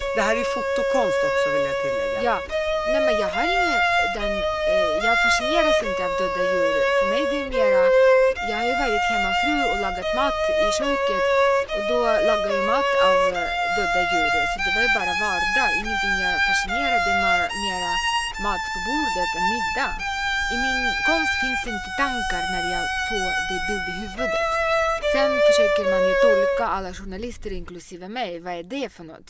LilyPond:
\new Staff \with { instrumentName = "violin" } { \time 4/4 \tempo 4 = 72 cis''2. dis''4 | f''4 dis''4 f''8 dis''8 cis''4~ | cis''4 c''4 f''2 | dis''4 cis''4 dis''4 cis''4 |
f''4. g''8 gis''4 g''4 | f''4 ais''4 a''2 | g''2 fis''2~ | fis''4 e''4 d''4 cis''4 | }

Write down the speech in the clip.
Det här är fotokonst också vill jag tillägga. Ja, nej men jag har ingen den, eh, jag fascineras inte av döda djur. För mig det är mera, jag har ju varit hemmafru och lagat mat i köket och då lagar jag mat av eh, döda djur. Så det var ju bara vardag, ingenting jag fascinerade mer, mera mat på bordet än middag. I min konst finns inte tankar när jag får det bild i huvudet. Sen försöker man ju tolka alla journalister, inklusive mig, vad är det för något?